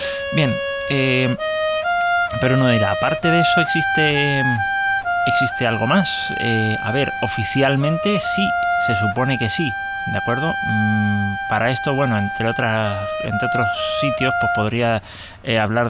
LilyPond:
\new Staff \with { instrumentName = "clarinet" } { \time 4/4 \tempo 4 = 131 cis''2. dis''4 | f''4 dis''2 f''4 | g''4 gis''4 g''4 f''4 | g''1~ |
g''4 dis''4 f''2 | g''1~ | g''1 | dis''4 f''4 dis''4 f''4 | }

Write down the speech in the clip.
Bien, eh, pero uno dirá, aparte de eso existe... ¿Existe algo más? a ver, oficialmente sí, se supone que sí, ¿de acuerdo? Mm, para esto, bueno, entre, otras, entre otros sitios, pues podría eh, hablar